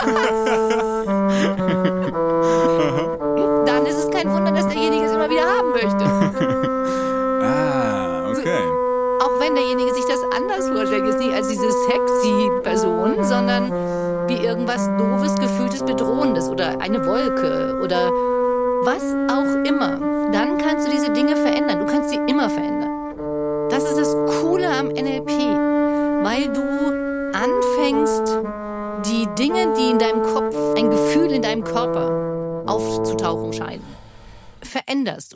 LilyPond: \new Staff \with { instrumentName = "bassoon" } { \time 4/4 \tempo 4 = 57 a4 g8 fis8 e4 d4 | g8 a8 b8 g8 c'2 | b2 c'4 b4 | a8 g8 f4 g4 c4 |
c'4 b4 cis'4 d'4~ | d'2 d2 | d'4 cis'4 b8 a8 gis4 | a4 d4 e4 a,4 | }